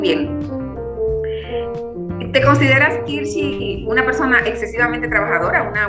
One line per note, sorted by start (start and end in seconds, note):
0.00 0.48 D4
0.48 0.72 C4
0.74 0.95 A#3
0.95 1.43 A3
1.48 1.94 A#3
1.94 2.37 F3
2.37 2.85 A#2
2.86 3.10 A#3
3.10 3.33 G#3
3.33 3.81 G3
3.84 4.26 A3
4.26 4.74 A#3
4.78 5.24 D#3
5.24 5.72 A#3